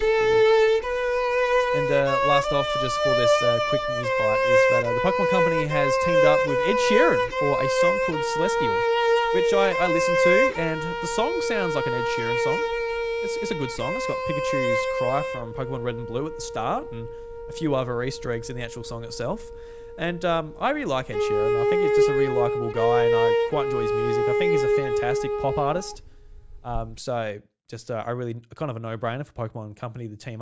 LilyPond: \new Staff \with { instrumentName = "violin" } { \time 4/4 \tempo 4 = 74 a'4 b'4. cis''8 d''4~ | d''4 c''4 b'4 c''4 | b'4 c''4 ais'2 | c''4 ais'2.~ |
ais'4 c''2 ais'4~ | ais'1~ | ais'2 gis'2 | ais'4 gis'2. | }